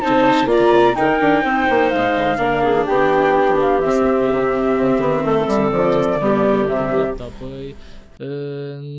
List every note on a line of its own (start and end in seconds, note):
0.00 0.45 C4
0.00 0.46 D#4
0.00 0.48 C5
0.00 0.48 A5
0.45 0.92 A#3
0.45 0.94 F4
0.45 0.96 D5
0.51 0.95 A#5
0.95 1.19 D#4
0.95 2.37 D#4
0.95 1.42 A#4
0.95 1.89 G5
1.20 1.44 D4
1.42 1.68 C4
1.42 2.37 C5
1.69 1.92 A#3
1.89 2.38 G#3
1.89 2.84 F5
2.37 2.85 A#3
2.37 3.80 D4
2.37 2.62 A#4
2.63 2.86 G#4
2.86 3.83 B3
2.86 5.23 G4
2.86 3.57 G5
3.60 3.80 F5
3.80 6.20 C4
3.80 4.31 C4
3.80 5.70 E5
4.31 4.77 C3
4.77 5.00 C4
5.00 5.24 B3
5.23 5.47 A3
5.23 6.19 A4
5.47 5.71 G3
5.70 6.19 F3
5.70 6.65 D5
6.20 6.67 G3
6.20 6.65 B3
6.20 7.17 G4
6.65 7.16 C3
6.65 7.13 G3
6.65 7.15 E5